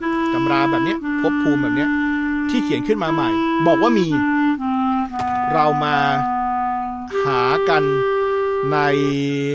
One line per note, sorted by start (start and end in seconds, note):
0.00 1.00 E4
1.00 3.03 D4
3.05 4.06 E4
4.07 4.57 D4
4.57 5.08 C4
5.09 7.10 B3
7.10 9.14 G4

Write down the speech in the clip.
ตำราแบบเนี้ยภพภูมิแบบเนี้ยที่เขียนขึ้นมาใหม่บอกว่ามีเรามาหากันใน